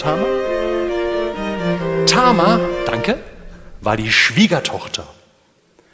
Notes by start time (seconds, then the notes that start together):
0.00 C4 G4 C5 D#5
0.43 A3 F4
0.88 A#3 A#4 D5
1.11 A3
1.33 G3 D#4 D#5
1.58 F3 F4 D5
1.78 E3 G4 C5
2.21 F3 F4 C5
2.68 A#3 D5
2.91 A#4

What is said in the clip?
Tama? Tama, danke, war die Schwiegertochter.